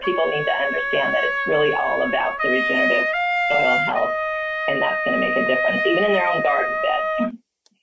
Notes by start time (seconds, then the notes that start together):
0.02 C#5
2.38 D#5
3.13 F5
3.94 D#5